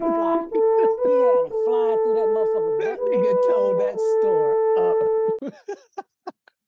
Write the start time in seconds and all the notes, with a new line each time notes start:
0.00 E4
0.51 A4
0.98 B4
1.50 A4
2.97 B4
3.93 A4